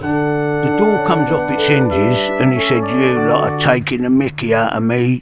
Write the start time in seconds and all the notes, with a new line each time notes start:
0.00 D3 D4 A4 F#5
0.64 D4
0.94 C#4
1.27 B3 B4
1.56 A3
1.89 G3 E5
2.51 A3 C#4 A4
2.82 D5
3.14 D3 F#4